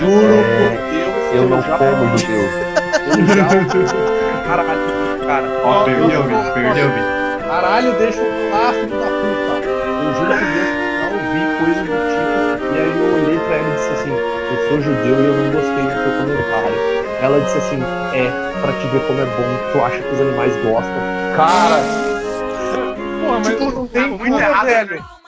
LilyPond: <<
  \new Staff \with { instrumentName = "clarinet" } { \time 4/4 \tempo 4 = 81 d''4 e''4 f''4 a''4~ | a''4 f''2 e''4~ | e''8 f''8 g''4 e''4 c''4 | d''4 dis''4 ais''4 g''4 |
f''4 dis''2 cis''4 | dis''4 f''4 cis''4 dis''4 | f''8 fis''8 dis''2 cis''4 | fis''4 f''4 dis''4 cis''4 | }
  \new Staff \with { instrumentName = "violin" } { \time 4/4 b'4 c''2.~ | c''4 a'4 g'2~ | g'2 b'4 a'4 | g'2 ais'2~ |
ais'8 gis'8 g'4 c''4 ais'4 | gis'2 ais'4 c''4 | cis''2 c''4 gis'4 | ais'4 gis'4. fis'8 f'4 | }
  \new Staff \with { instrumentName = "cello" } { \time 4/4 g'8 f'8 g'4 c'4 f'4~ | f'4 c'4 d'4 c'4~ | c'4 d'4 e'2 | d'4 c'4 f'4 dis'4 |
d'4 dis'4 f'2 | dis'4 cis'8 dis'8 f'8 g'8 gis'4~ | gis'4 ais'4 gis'8 fis'8 f'4 | cis'2 c'4 gis4 | }
  \new Staff \with { instrumentName = "bassoon" } { \time 4/4 g4 c'8 ais8 gis8 g8 f4 | f'4 a4 b4 c'4~ | c'4 b4 gis4 a4 | b4 c'4 d'4 dis'4 |
ais4 c'8 ais8 a4 ais4 | c'4 cis'8 c'8 ais4 gis8 fis8 | f8 cis8 fis8 dis8 gis4 cis4 | fis4 gis4 gis,4 cis4 | }
>>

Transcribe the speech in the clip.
Juro É, por Deus que Eu eu, não já como judeus. Eu já. Caralho, cara. Ó, Ó, perdeu, ó, perdeu, Vitor. Caralho, deixa eu falar, filho da puta. Eu juro por Deus que já ouvi coisas do tipo. E aí eu olhei pra ela e disse assim: Eu sou judeu e eu não gostei do teu comentário. Ela disse assim: É, pra te ver como é bom. Tu acha que os animais gostam? Cara, Porra, mas. tipo, não tem muito errado, velho.